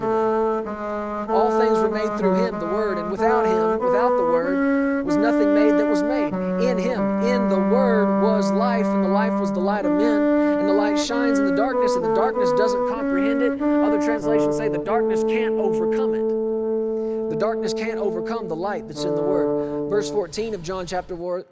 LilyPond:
\new Staff \with { instrumentName = "bassoon" } { \time 4/4 \tempo 4 = 95 a4 gis4 a4 gis8 fis8 | gis4 a4 b4 cis'4 | d'2 fis4 g4~ | g2.~ g8 d'8~ |
d'4. cis'4 b8 a8 b8~ | b8 cis'4 d'4 d4 a8~ | a1~ | a2 d2 | }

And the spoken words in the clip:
today. All things were made through him, the Word, and without him, without the Word, was nothing made that was made. In him, in the Word, was life, and the life was the light of men. And the light shines in the darkness, and the darkness doesn't comprehend it. Other translations say the darkness can't overcome it. The darkness can't overcome the light that's in the Word. Verse 14 of John chapter,